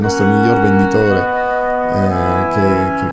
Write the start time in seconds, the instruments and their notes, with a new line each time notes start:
0.00 bassoon A#3, clarinet C#4, oboe F#4, flute F#5
1.06 clarinet B3, bassoon B3, flute D#5
2.09 bassoon E3, oboe E4, flute G#5
2.60 clarinet C#4